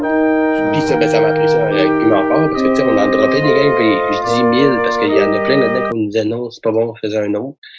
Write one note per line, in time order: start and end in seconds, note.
0.00 0.86 D#4
0.00 2.54 A#4
0.00 2.54 G5
0.86 1.70 D#3
0.86 1.70 A#3
1.70 2.54 D#4
1.70 3.39 G4
2.54 3.40 C4
2.54 4.26 C5
2.54 4.23 D#5
3.40 4.25 A3
3.40 5.10 F4
4.23 5.10 A#3
4.23 5.92 A#4
4.23 5.07 D5
5.08 5.92 G3
5.08 5.92 G4
5.08 5.92 D#5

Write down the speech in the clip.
Puis ça, ben, ça m'a appris ça avec Piment Fort, parce que, tu sais, on en dropait des games, puis je dis mille, parce qu'il y en a plein là-dedans qu'on nous disait non, c'est pas bon, on faisait un autre,